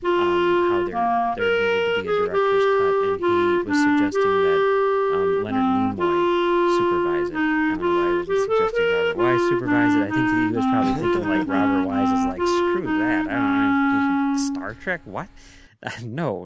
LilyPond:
\new Staff \with { instrumentName = "clarinet" } { \time 4/4 \tempo 4 = 131 f'2 ais4 ais'4~ | ais'8 gis'8 g'2 f'4 | d'4 g'2. | c'4 f'2. |
dis'4 f'4 g'8 a'8 ais'4 | f'4 d'4 dis'4 c'4 | f'8 dis'8 cis'4 c'4 f'4 | dis'4 cis'2. | }